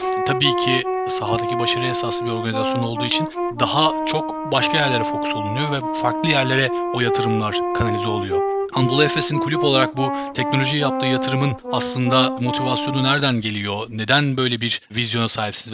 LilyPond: \new Staff \with { instrumentName = "saxophone" } { \time 4/4 \tempo 4 = 145 fis'4 f'4 fis'4 f'4~ | f'2 c'4 d'8 dis'8 | f'8 d'8 dis'2 d'4~ | d'2 dis'2 |
f'4 g'4 f'2 | g'4 f'4. e'8 f'8 dis'8 | cis'4 d'4 c'2 | b4 c'4 d'2 | }